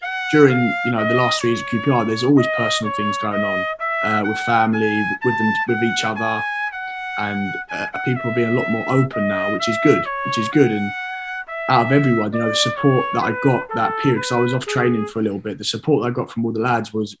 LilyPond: \new Staff \with { instrumentName = "trumpet" } { \time 4/4 \tempo 4 = 127 fis''4 f''4 dis''4 cis''4~ | cis''4 dis''4 cis''4 dis''4 | e''4 fis''4 gis''4 a''4 | fis''4 gis''4~ gis''16 fis''4.~ fis''16~ |
fis''16 gis''8 fis''8 e''2 dis''8.~ | dis''16 e''4 cis''4 fis''4.~ fis''16~ | fis''16 e''4.~ e''16 d''4 cis''4 | b'4 a'4 b'4 gis'4 | }